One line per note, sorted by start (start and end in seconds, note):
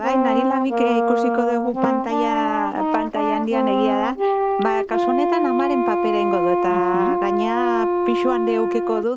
0.00 0.67 C4
0.67 1.72 A#3
1.72 2.06 C4
2.06 2.73 D4
2.73 3.08 D#4
3.11 3.46 D4
3.47 4.15 C4
4.15 4.85 G4
4.86 9.03 F4